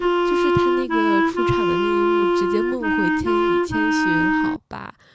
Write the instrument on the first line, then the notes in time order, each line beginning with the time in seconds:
clarinet
0.00 F4
0.87 E4
1.33 F4
2.78 D#4
3.22 F4
3.68 D#4